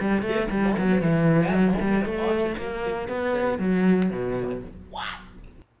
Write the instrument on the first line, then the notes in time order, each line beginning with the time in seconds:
cello
0.00 G3
0.22 A3
0.50 G3
0.77 F#3
1.01 E3
1.48 F#3
1.80 G3
2.05 A3
2.57 A#3
3.08 B3
3.58 F#3
4.10 B2